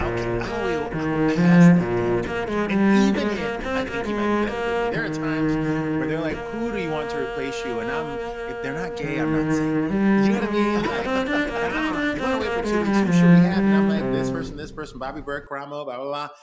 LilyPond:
\new Staff \with { instrumentName = "cello" } { \time 4/4 \tempo 4 = 133 ais,4 ais4 dis4 f4 | ais,4 ais8 gis8 g4 gis8 ais8 | c'8 ais8 gis4 ais4 dis4~ | dis2 ais2~ |
ais1 | dis2 g4 gis4 | ais8 c'8 d'8 ais8 dis'8 d'8 c'8 ais8 | gis8 g8 f4 g4 c4 | }